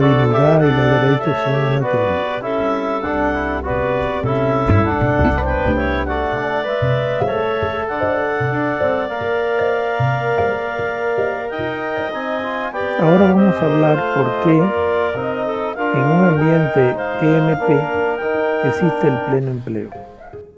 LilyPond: <<
  \new Staff \with { instrumentName = "clarinet" } { \time 4/4 \tempo 4 = 99 d''8 e''8 fis''4 e''4 d''4 | e''4 fis''4 d''4 e''4 | fis''4 g''4 fis''4 e''4~ | e''4 fis''2 f''4~ |
f''2. g''4 | gis''4 g''8 f''8 dis''4 f''8 dis''8 | d''4 dis''4 f''4 g''4 | f''2 g''2 | }
  \new Staff \with { instrumentName = "clarinet" } { \time 4/4 a'4 d''4 cis''4 b'4 | a'2 b'4 a'4~ | a'4 b'8 cis''8 d''2 | cis''4 d''2.~ |
d''2. dis''4~ | dis''4 d''4 c''2 | ais'4. a'8 ais'2 | c''4 ais'2. | }
  \new Staff \with { instrumentName = "trombone" } { \time 4/4 fis'8 g'8 a'4. g'8 fis'4 | e'4 d'8 e'8 fis'4 e'4 | d'4. e'8 fis'8 d'8 b'4 | a'2. ais'4~ |
ais'1 | dis'8 f'8 g'2 f'4~ | f'4 dis'4 f'4 dis'4~ | dis'4 d'4 dis'4 d'4 | }
  \new Staff \with { instrumentName = "bassoon" } { \time 4/4 d4 d'4 a4 b4 | cis'4 d'4 b4 cis'4 | d'4 b4 a4 gis4 | a4 d4 d'8 c'8 ais4~ |
ais2. dis'4 | c'4 b4 c'8 ais8 a4 | ais4 c'4 d'4 dis'4 | gis4 ais4 dis2 | }
>>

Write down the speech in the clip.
dignidad y los derechos son una teoría. Ahora vamos a hablar por qué en un ambiente EMP existe el pleno empleo.